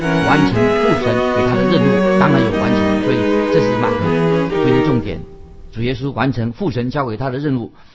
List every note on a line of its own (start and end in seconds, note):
0.00 0.25 E3
0.00 0.52 C#4
0.00 0.51 A#4
0.00 0.50 F#5
0.29 0.51 F#3
0.51 0.76 G#3
0.51 2.02 B3
0.51 1.00 G#4
0.51 1.02 E5
0.76 1.00 A#3
1.00 1.50 B3
1.00 1.75 F#4
1.00 1.52 D#5
1.51 2.51 F#3
1.51 2.52 C#5
1.79 2.03 G#4
2.03 3.02 A#3
2.03 2.27 F#4
2.27 2.50 E4
2.50 3.01 G3
2.50 4.00 D#4
2.50 3.01 D#5
3.01 3.99 G#3
3.01 3.77 G#3
3.01 4.51 B4
3.79 4.02 A#3
3.99 4.49 E3
3.99 4.27 B3
3.99 4.49 G#4
4.28 4.50 C#4
4.49 5.05 D#3
4.49 5.00 D#4
4.49 4.99 G4
4.49 5.02 A#4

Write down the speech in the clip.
完成父神给他的任务，当然有完成，所以这是马可福音重点。主耶稣完成父神交给他的任务。